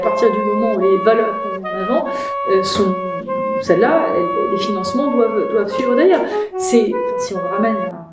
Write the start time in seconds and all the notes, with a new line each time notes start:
0.01 C5
0.79 C#5
1.63 D#5
2.02 C#5
3.25 C5
3.64 C#5
5.68 C5
6.07 A#4
6.27 G#4
6.48 F#4
6.89 B4
7.32 C#5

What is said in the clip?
partir du moment où les valeurs qu'on met en avant euh, sont celles-là, les financements doivent, doivent suivre derrière. C'est, enfin, si on le ramène à